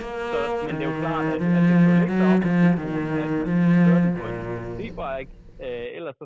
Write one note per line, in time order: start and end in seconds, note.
0.00 0.69 A#3
0.70 1.39 D#3
1.39 2.07 F3
2.07 2.41 F#3
2.44 2.76 F3
2.76 3.45 D#3
3.45 4.14 F3
4.14 4.83 A#2